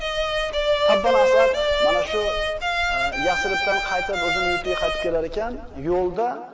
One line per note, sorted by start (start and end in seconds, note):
0.00 0.51 D#5
0.53 1.04 D5
1.04 1.53 C5
1.53 2.05 D5
2.06 2.58 D#5
2.61 3.12 F5
3.12 4.12 G5
4.12 4.63 F5
4.64 5.15 D#5